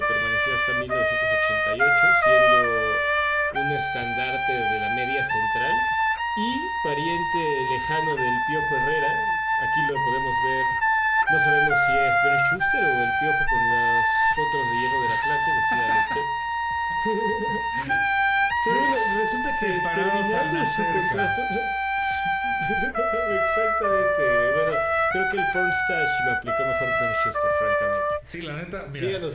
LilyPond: \new Staff \with { instrumentName = "trumpet" } { \time 4/4 \tempo 4 = 68 d''4 dis''4 f''8 dis''8 d''4 | g''2 a''4 ais''4~ | ais''4~ ais''16 a''2 ais''8.~ | ais''16 a''8 g''8 f''4 g''4 a''8.~ |
a''16 ais''4 a''4 ais''4.~ ais''16~ | ais''16 g''8. ais''8 a''2~ a''8 | g''2 e''4 d''4 | e''8 fis''16 g''16 fis''4 e''4 d''4 | }